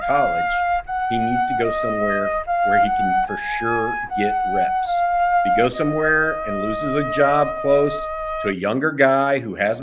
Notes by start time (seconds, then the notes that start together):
0.00 F5
0.86 F#5
1.62 D#5
2.46 F5
2.85 F#5
3.27 G#5
4.08 F#5
4.86 F5
5.72 D#5